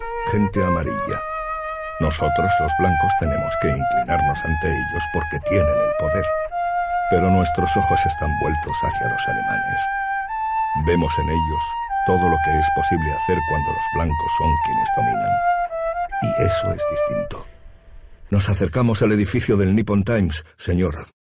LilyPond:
\new Staff \with { instrumentName = "flute" } { \time 4/4 \tempo 4 = 111 ais'4 c''8 cis''8 dis''2 | f''4 g''4 e''4 f''8 g''8 | gis''2 d''4 dis''4 | f''2 g''4 gis''4 |
ais''8 g''2~ g''8 a''4 | ais''2 g''2 | a''2 ais''4 a''8 g''8 | f''4 e''8 f''16 g''16 e''4 d''4 | }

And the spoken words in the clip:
gente amarilla. Nosotros los blancos tenemos que inclinarnos ante ellos porque tienen el poder. Pero nuestros ojos están vueltos hacia los alemanes. Vemos en ellos todo lo que es posible hacer cuando los blancos son quienes dominan. Y eso es distinto. Nos acercamos al edificio del Nippon Times, señor,